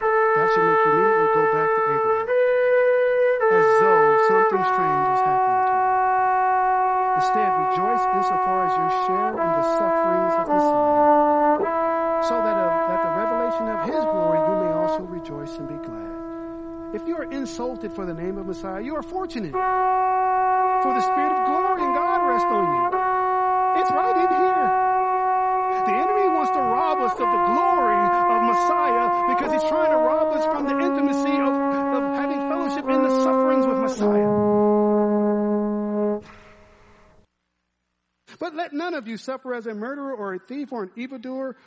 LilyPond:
\new Staff \with { instrumentName = "trombone" } { \time 4/4 \tempo 4 = 53 a'2 b'4 a'4 | fis'1~ | fis'16 e'4 d'4 e'4.~ e'16~ | e'16 dis'4 e'2~ e'8.~ |
e'4~ e'16 fis'2 f'8.~ | f'16 fis'2.~ fis'8. | f'2 dis'4 cis'4~ | cis'4 c'4 gis2 | }